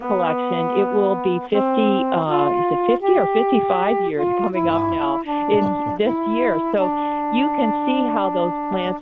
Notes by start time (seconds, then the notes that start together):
0.00 B3
1.50 C4
2.26 F4
2.99 G4
4.14 F4
4.50 E4
5.23 D4
6.01 E4
6.75 D4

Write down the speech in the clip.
collection, it will be 50, uh, is it 50 or 55 years coming wow. up now in this year. So you can see how those plants